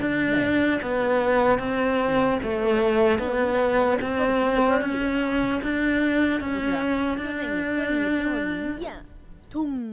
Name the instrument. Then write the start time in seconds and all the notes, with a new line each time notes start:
cello
0.00 D4
0.81 B3
1.59 C4
2.42 A3
3.18 B3
4.01 C4
4.81 C#4
5.63 D4
6.40 C#4
7.17 D4